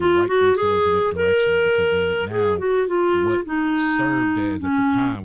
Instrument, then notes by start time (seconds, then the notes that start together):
clarinet
0.00 F4
0.27 F#4
0.56 G#4
1.15 A#4
2.30 G#4
2.58 F#4
2.87 F4
3.45 D#4
4.58 C#4